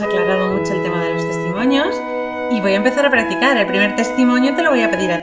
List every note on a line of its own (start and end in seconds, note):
0.00 0.25 G#3
0.00 1.56 G#4
0.00 5.20 B4
0.00 0.50 D#5
0.25 0.51 F#3
0.50 1.55 E3
0.50 1.54 E5
1.55 3.14 B3
1.55 3.12 D#4
1.55 3.12 F#5
3.12 3.64 E4
3.12 3.66 E4
3.12 3.65 G#5
3.66 4.68 B3
3.66 4.71 D#4
3.66 4.69 F#5
4.68 4.94 E4
4.68 5.20 G#5
4.94 5.20 D#4